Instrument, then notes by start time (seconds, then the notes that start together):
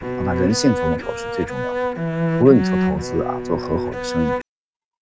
cello
0.01 B2
0.50 B3
1.01 A#3
1.48 B3
1.96 E3
2.48 F#3
2.95 B2
3.92 B3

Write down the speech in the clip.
啊，把人性琢磨透是最重要的。无论你做投资啊，做合伙的生意。”